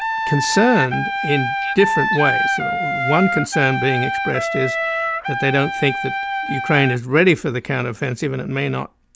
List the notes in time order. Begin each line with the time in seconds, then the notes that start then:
0.00 A5
0.90 G5
1.78 A5
2.18 G5
2.59 F5
3.51 G5
4.33 E5
5.24 G5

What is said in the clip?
concerned in different ways. One concern being expressed is that they don't think that Ukraine is ready for the counteroffensive and it may not